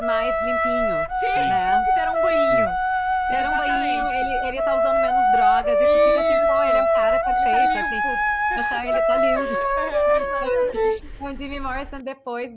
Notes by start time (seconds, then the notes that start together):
0.00 E5
1.08 F#5
2.13 E5
2.65 F#5
4.56 E5
5.07 F#5
5.63 D5
6.17 E5
7.22 F#5
7.74 G#5
8.85 E5
9.36 C#5
9.92 D5
10.18 C#5
10.44 B4
10.74 A4